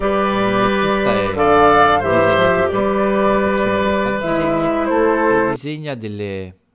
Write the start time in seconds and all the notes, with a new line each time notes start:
0.00 G3 G4 B4 D5
1.34 D3 A4 D5 F5
1.99 E3 G4 C5 E5
2.37 F3
2.67 G3 B4 D5
4.20 G#3 E4 E5
4.85 A3 A4 C5